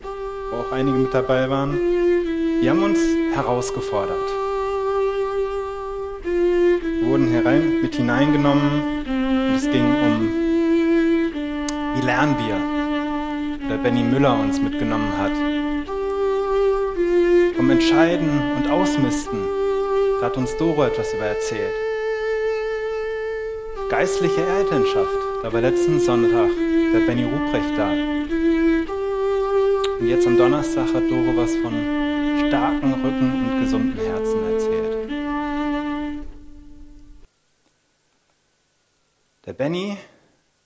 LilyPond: \new Staff \with { instrumentName = "viola" } { \time 4/4 \tempo 4 = 53 g'4. f'8 e'4 g'4~ | g'4. f'8 e'4 d'4 | c'8 d'8 e'4 d'2 | cis'4 d'4 g'4 f'8 e'8 |
d'4 g'4 a'2~ | a'4 g'4. f'4 e'8 | d'4 e'8 g'4 f'8 e'4 | d'4 c'4 a4 d'4 | }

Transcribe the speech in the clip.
wo auch einige mit dabei waren, die haben uns herausgefordert, wurden herein, mit hineingenommen und es ging um, wie lernen wir, oder Benny Müller uns mitgenommen hat. Vom Entscheiden und Ausmisten, da hat uns Doro etwas über erzählt. Geistliche Elternschaft, da war letzten Sonntag der Benny Ruprecht da. Und jetzt am Donnerstag hat Doro was von starken Rücken und gesunden Herzen erzählt. Der Benny,